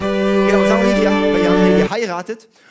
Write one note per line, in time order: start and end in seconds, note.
0.00 1.39 G3
0.00 0.92 G4
0.00 0.95 B4
0.00 1.87 D5
0.94 1.87 D4
0.94 1.87 A4
1.39 1.86 F#3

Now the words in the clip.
genau, Sarah und ich, wir haben, wir haben hier geheiratet